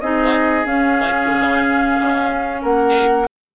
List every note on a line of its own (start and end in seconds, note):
0.00 0.65 C4
0.00 0.65 D#4
0.00 2.61 G#4
0.00 0.65 D#5
0.65 1.30 C#4
0.65 3.26 C#4
0.65 2.62 F5
1.32 1.97 C#3
2.01 2.63 C#4
2.61 3.27 A#3
2.61 3.26 A#4
2.61 3.27 F#5